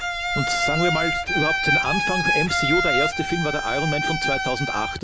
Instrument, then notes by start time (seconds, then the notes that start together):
violin
0.00 F5
1.26 G5
1.84 G#5
2.49 F5
3.11 G5